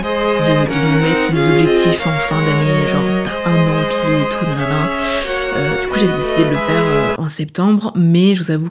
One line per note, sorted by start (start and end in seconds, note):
0.00 0.65 G#3
0.00 0.67 G#4
0.00 0.67 C5
0.00 0.68 D#5
0.67 0.99 A#3
0.67 1.00 C#4
0.67 1.32 A#4
0.67 1.34 F#5
0.99 1.31 C4
0.99 1.32 D#4
1.31 1.63 C#4
1.31 1.97 F4
1.31 1.99 G#4
1.31 1.65 F5
1.63 1.96 C4
1.63 1.97 D#5
1.97 2.30 A#3
1.97 3.28 A#4
1.97 3.29 C#5
1.97 2.31 F5
2.31 2.65 G#3
2.31 2.62 F#5
2.62 3.27 F#3
2.62 4.58 D#5
3.27 4.58 G#3
3.27 5.23 G#4
3.27 4.56 C5
4.56 5.22 C#4
4.56 5.86 C#5
4.56 5.23 E5
5.22 5.87 A#3
5.22 6.54 F#4
5.22 5.90 F#5
5.88 6.21 B3
5.88 7.16 B4
5.88 6.53 D#5
6.22 6.53 A3
6.53 7.16 G#3
6.53 7.16 G#4
6.53 7.16 E5